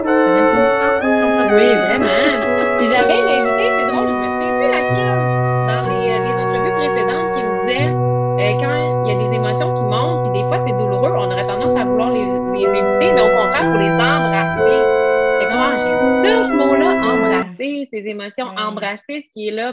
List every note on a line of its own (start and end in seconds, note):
0.00 0.48 D#4
0.00 1.00 A4
0.00 0.54 C5
0.06 1.01 F#5
0.53 1.01 C#4
0.53 0.99 C#5
0.99 1.48 C4
0.99 2.96 G#4
0.99 1.96 D#5
0.99 1.49 G#5
1.48 1.97 G#3
1.48 1.97 F#5
1.97 2.45 C#4
1.97 3.90 C#5
1.97 2.96 E5
2.45 2.93 B3
2.95 3.92 A#3
2.95 12.62 F#4
2.95 3.44 F#5
3.44 3.89 E5
3.89 4.88 B3
3.89 5.82 B4
3.89 5.83 D#5
4.88 5.84 B2
5.82 7.78 F#3
5.82 7.76 A#4
5.82 7.78 C#5
7.78 11.62 B2
7.78 14.57 B4
7.78 12.61 D#5
11.62 12.57 B3
12.57 13.06 G3
12.57 13.58 B3
12.57 13.58 E5
13.11 13.57 F#3
13.57 14.54 E3
13.57 15.53 E4
13.57 14.57 G5
14.56 15.52 A3
14.56 15.50 C5
14.56 16.49 F#5
15.50 15.99 B3
15.50 16.49 D#4
15.50 16.47 B4
15.99 17.42 C4
16.49 17.42 E4
16.49 16.98 G4
16.49 17.42 E5
17.01 17.42 A4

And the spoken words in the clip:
Ça fait du mm-hmm. sens? Tu comprends Oui, vraiment. Puis j'avais une invitée, c'est drôle, je me souviens plus laquelle, dans les, euh, les entrevues précédentes, qui me disait euh, quand il y a des émotions qui montent, puis des fois c'est douloureux, on aurait tendance à vouloir les, les éviter, mais au contraire, il faut les embrasser. J'ai comme, ah, j'aime ça, ce mot-là, embrasser ces émotions, embrasser ce qui est là,